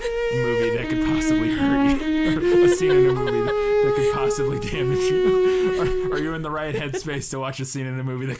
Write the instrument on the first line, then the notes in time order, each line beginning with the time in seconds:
viola
0.00 A#4
0.83 D#4
1.57 C#4
2.00 D#4
2.40 F4
2.77 F#4
3.15 G#4
4.72 F#4